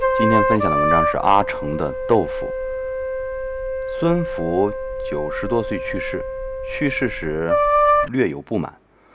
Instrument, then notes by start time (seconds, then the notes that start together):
flute
0.00 C5
0.59 D5
1.13 C5
7.48 D5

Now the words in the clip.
今天分享的文章是阿城的豆腐。孙福九十多岁去世，去世时略有不满，